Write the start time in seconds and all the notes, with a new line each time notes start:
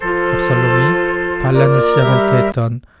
0.00 F3 F4 A4 C5
1.53 A#3 A#4 D5
2.01 G3 G4 E5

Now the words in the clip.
압살롬이 반란을 시작할 때 했던